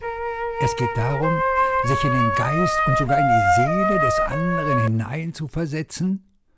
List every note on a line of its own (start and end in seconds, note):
0.01 1.22 A#4
1.22 1.83 C5
1.83 2.43 C#5
2.43 3.04 D#5
3.07 3.66 F5
3.66 4.27 D#5
4.30 4.88 C#5